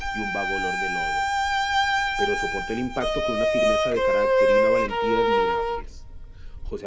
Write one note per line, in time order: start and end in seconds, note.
0.00 3.00 G5
3.00 3.92 D#5
3.95 4.88 C5
4.88 5.80 A#4